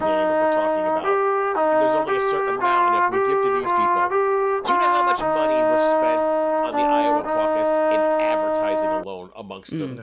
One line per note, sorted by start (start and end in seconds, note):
0.00 1.03 D#4
1.03 1.55 G4
1.55 2.07 D#4
2.07 2.59 G4
2.60 3.12 F4
3.12 3.63 G4
3.63 4.10 F4
4.10 4.62 G4
4.67 5.19 F4
5.20 6.71 D#4
6.71 7.23 D4
7.24 9.04 D#4